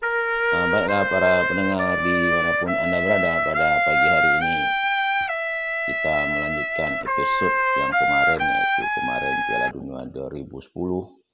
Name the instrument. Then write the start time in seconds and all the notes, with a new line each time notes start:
trumpet
0.02 A#4
0.88 C5
1.78 D5
2.67 E5
3.54 F5
4.40 G5
5.28 E5
7.05 C5
7.92 F5
8.39 G5
8.81 G#5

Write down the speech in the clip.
Uh, baiklah para pendengar di mana pun Anda berada pada pagi hari ini. Kita melanjutkan episode yang kemarin yaitu kemarin Piala Dunia 2010